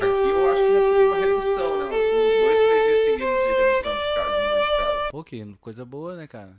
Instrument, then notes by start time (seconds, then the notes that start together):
violin
0.00 G4
1.91 A4
3.19 C5
3.83 D5